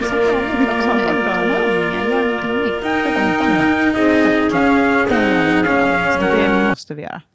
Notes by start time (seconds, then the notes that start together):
0.00 A#3 F4 A#4 D5
2.81 D#4 G5
3.93 C4 G#4 D#5
4.50 C#4 F5
5.08 C4 D#4 F#5
5.63 C#4 F5
6.18 F#3 A#4 F#5